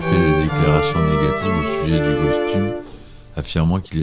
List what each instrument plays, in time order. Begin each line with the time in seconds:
0.00 double bass E3, horn G4, viola C#5, violin G5
0.47 double bass D3, horn A4, viola D5, violin F5
0.92 double bass G3, horn A#4, violin E5
1.41 double bass A3, horn A4, viola C#5
1.65 horn G4
1.88 double bass D4, horn F4, viola A4, violin D5